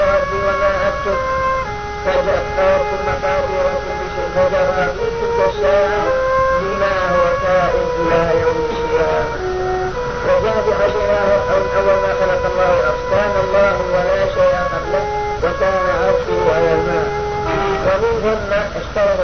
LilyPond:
\new Staff \with { instrumentName = "flute" } { \time 4/4 \tempo 4 = 109 cis''2 c''4 gis'4~ | gis'1~ | gis'4 ais'4 gis'4 c''4 | cis''2 b'4 ais'4~ |
ais'4 fis'4 b'2~ | b'1~ | b'2 cis''4 gis'4 | cis''4 b'8 a'8 gis'2 | }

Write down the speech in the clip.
ربي وما أكتب. فجأ ثم قادر كل شيء. فجرى في تلك الساعة بما هو كائن إلى يوم القيامة. وجاء بحديث أول ما خلق الله كان الله ولا شيء قبله وكان عرشه على الماء ومن ثم اختلف